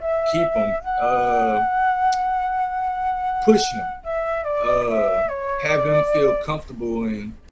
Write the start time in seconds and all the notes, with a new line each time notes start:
0.00 E5
0.79 F#5
4.03 E5
4.44 D5
4.89 E5
5.28 C#5
5.67 D5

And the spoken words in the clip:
Keep him, uh, push him, uh, have him feel comfortable in